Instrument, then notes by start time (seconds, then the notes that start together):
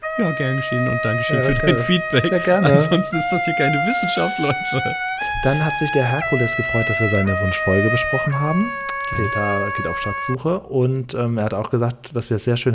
trumpet
0.02 D#5
3.12 F5
4.15 F#5
5.18 G#5
6.21 E5
7.26 D#5
8.30 C#5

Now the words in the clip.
ja, gern geschehen und Dankeschön Ja, für dein. Feedback. Sehr gerne. Ansonsten ist das hier keine Wissenschaft, Leute. Dann hat sich der Herkules gefreut, dass wir seine Wunschfolge besprochen haben. Peter geht auf Schatzsuche und ähm, er hat auch gesagt, dass wir es sehr schön